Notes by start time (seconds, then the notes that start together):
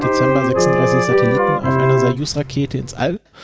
0.00 D#4 G4 C5
0.27 C4
0.54 F3 G#4 D5
1.07 G3 G4 B4
1.37 F4
1.62 C3 E4 G4 C5